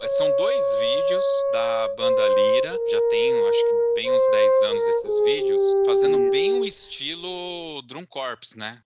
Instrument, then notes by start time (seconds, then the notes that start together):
horn
0.00 C#5
1.99 C5
2.70 A#4
4.03 C5
4.69 A#4
5.04 G#4
5.37 G4